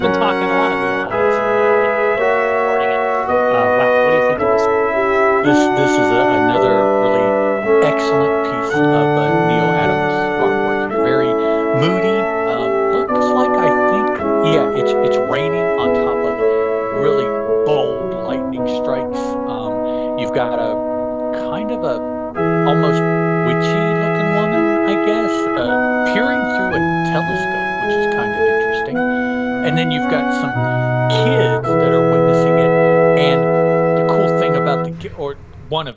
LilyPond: <<
  \new Staff \with { instrumentName = "trumpet" } { \time 4/4 \tempo 4 = 55 fis''4 e''2 dis''4 | e''4 fis''4 e''2 | fis''2 e''2 | d''4 e''2. |
fis''1~ | fis''8 e''2. fis''8~ | fis''8 gis''2 fis''4.~ | fis''4 e''2. | }
  \new Staff \with { instrumentName = "horn" } { \time 4/4 ais'4 b'4 cis''4 b'4 | a'8 g'8 fis'4 b'4 a'4~ | a'2 e'4 a'8 g'8 | fis'4 e'8 fis'8 gis'4 cis''4~ |
cis''4 b'2.~ | b'1~ | b'1~ | b'8 a'8 gis'2. | }
  \new Staff \with { instrumentName = "trombone" } { \time 4/4 cis'4 gis'4 fis'2 | e'4 d'2 cis'4 | d'2 cis'2 | d'4 cis'8 b8 e'2~ |
e'4 dis'8 cis'8 dis'2~ | dis'8 gis'2. dis'8~ | dis'8 e'2. cis'8 | dis'4 b2. | }
  \new Staff \with { instrumentName = "tuba" } { \time 4/4 fis4 gis4 ais4 b4 | cis'4 d'4 g4 a4 | d8 e8 fis8 g8 a2 | b4 gis4 cis'8 b8 a8 gis8 |
a8 fis16 c'16 b2.~ | b8 e2 e'4 b8~ | b8 e8 fis8 gis8 a8 b4. | b,4 e2. | }
>>